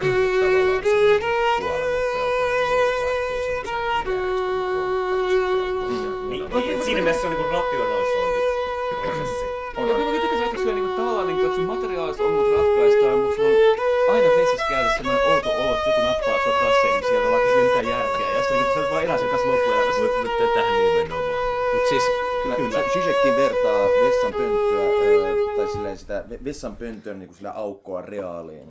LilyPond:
\new Staff \with { instrumentName = "violin" } { \time 4/4 \tempo 4 = 74 fis'4 gis'8 ais'8 b'2~ | b'8 ais'8 fis'2. | b'1 | ais'4 fis'2 gis'4~ |
gis'8 a'8 b'4 e''8 cis''8 dis''4 | cis''4 b'4 cis''4. b'8~ | b'4 ais'4 b'2 | cis''4 b'4 gis'2 | }